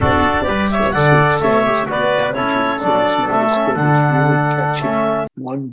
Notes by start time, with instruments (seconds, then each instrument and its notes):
0.00 double bass D4, trombone F#4, trumpet A4, clarinet D5
0.43 double bass G3, trombone G4, trumpet B4
0.71 trumpet C#5, clarinet E5
0.91 double bass D3, trombone A4, trumpet D5, clarinet F#5
1.39 double bass A3, trumpet C#5, clarinet E5
1.65 trombone G4
1.87 double bass B3, trombone F#4, trumpet B4, clarinet D5
2.33 double bass C#4, trombone E4, trumpet A4, clarinet C#5
2.79 double bass F#3, trombone D4, clarinet D5
3.29 double bass A3, clarinet E5
3.53 trombone C#4
3.74 double bass D3, trombone D4, clarinet F#5
4.80 double bass A3, trombone C#4, clarinet E5